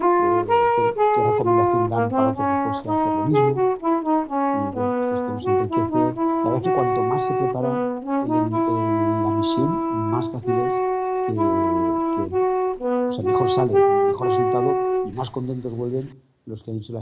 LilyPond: \new Staff \with { instrumentName = "saxophone" } { \time 4/4 \tempo 4 = 127 f'4 ais'4 gis'4 f'4 | ais8 c'8 cis'4 dis'4 gis'8 fis'8 | e'8 dis'8 cis'4 b4. fis'8 | e'8 dis'8 e'4 fis'2 |
b4 cis'8 dis'8 e'2~ | e'2 fis'2 | e'2 fis'4 b4 | fis'4 g'4 fis'2 | }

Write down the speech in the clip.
eh, bueno, qué recomendación dan para otro que fuese a hacer lo mismo. Y bueno, pues esto nos enriquece. La verdad es que cuanto más se prepara la misión, más fácil es que, o sea, mejor sale, mejor resultado y más contentos vuelven los que han hecho la